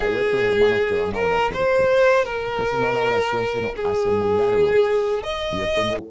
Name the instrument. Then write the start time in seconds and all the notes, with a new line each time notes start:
violin
0.00 G#4
1.14 A#4
1.53 C5
2.24 A#4
3.76 G#4
5.23 D#5